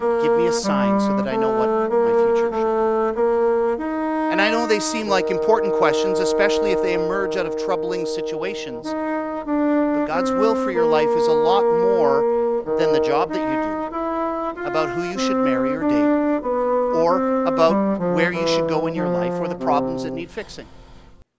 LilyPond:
\new Staff \with { instrumentName = "bassoon" } { \time 4/4 \tempo 4 = 95 ais4 g4 a4 ais4 | a4 ais4 dis'2 | dis1~ | dis2 dis'4 d'4 |
c'4 ais2. | dis4 dis'4 e'4 f'4 | c'4 d'4 b4 c'4 | g8 f8 e4 f4 c4 | }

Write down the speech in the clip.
Give me a sign so that I know what my future should do. And I know they seem like important questions, especially if they emerge out of troubling situations. But God's will for your life is a lot more than the job that you do, about who you should marry or date, or about where you should go in your life, or the problems that need fixing.